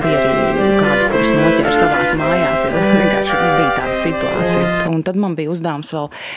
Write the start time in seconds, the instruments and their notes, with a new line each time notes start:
0.00 double bass C4, cello G4, viola C5, clarinet E5
0.56 double bass G3, clarinet D5
0.82 cello F4, viola B4
1.10 double bass A3, cello E4, clarinet C5, viola C5
1.38 viola B4
1.62 double bass D4, cello F4, viola A4, clarinet F5
1.93 viola B4
2.17 double bass C4, cello G4, viola C5, clarinet E5
2.72 double bass G3, viola B4, clarinet D5
3.26 double bass B3, viola D5, clarinet F5
3.79 double bass C4, viola C5, clarinet D#5
4.10 clarinet D5
4.34 double bass F3, cello G#4, clarinet D#5
4.62 cello F4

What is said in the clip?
Bija arī kāda, kuras noķēra savās mājās, jo vienkārši nu, bija tāda situācija. Un tad man bija uzdevums vēl,